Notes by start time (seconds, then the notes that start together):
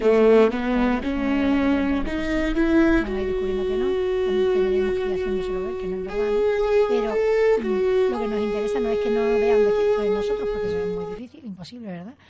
0.00 A3
0.50 B3
1.03 C#4
2.06 D#4
2.54 E4
3.06 F#4
6.08 G#4
7.10 A4
7.62 F#4
8.13 G#4